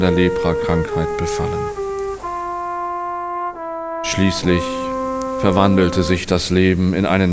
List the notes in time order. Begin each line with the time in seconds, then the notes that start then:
0.00 A#4
0.87 G#4
1.74 G4
2.21 F4
3.54 E4
4.44 C4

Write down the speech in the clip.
der Lepra-Krankheit befallen. Schließlich verwandelte sich das Leben in einen